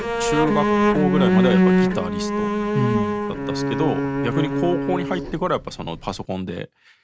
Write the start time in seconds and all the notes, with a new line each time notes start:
0.00 A#3
0.48 G#3
0.95 F#3
1.91 G#3
3.33 C#3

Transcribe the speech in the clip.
中学校ぐらいまではやっぱギタリストうん、だったっすけど逆に高校に入ってからやっぱそのパソコンで